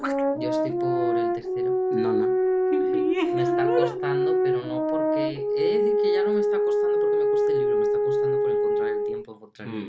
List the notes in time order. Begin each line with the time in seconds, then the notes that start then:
0.00 C#4
0.35 D#4
0.68 F4
1.43 F#4
3.20 F4
3.93 F#4
4.62 D#4
5.34 G#4